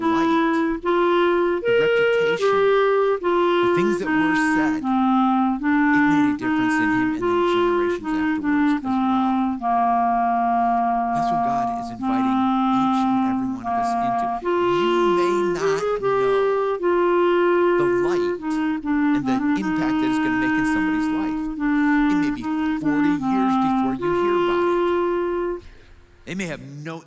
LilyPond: \new Staff \with { instrumentName = "clarinet" } { \time 4/4 \tempo 4 = 75 e'4 f'4 ais'4 g'4 | f'4 dis'4 c'4 d'4 | dis'4 f'4 dis'8 d'8 c'4 | ais2. c'4~ |
c'4 ais4 f'4. g'16 gis'16 | g'4 f'2 dis'8 d'8 | c'16 d'16 dis'2~ dis'8 d'4 | dis'8 d'8 c'4 f'2 | }